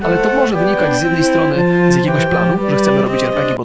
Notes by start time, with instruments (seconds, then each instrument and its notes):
0.00 cello A3, viola A4, horn C5, clarinet F#5
0.51 cello B3, viola G4, horn D5, clarinet G5
0.78 viola D4
1.01 cello C4, viola E4, horn C5
1.54 cello F3, viola F4, clarinet A5
2.05 cello E3, viola G4, clarinet G5
2.32 cello F3
2.57 cello G3, horn B4, clarinet D5
3.07 cello C4, horn C5, clarinet D#5
3.32 cello D4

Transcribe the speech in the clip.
ale to może wynikać z jednej strony z jakiegoś planu, że chcemy robić RPG, bo